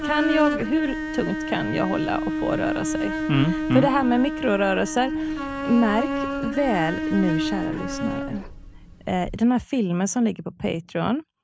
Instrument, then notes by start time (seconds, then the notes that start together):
cello
0.00 D4
0.62 D#4
5.36 C#4
6.53 D#4
7.77 C#4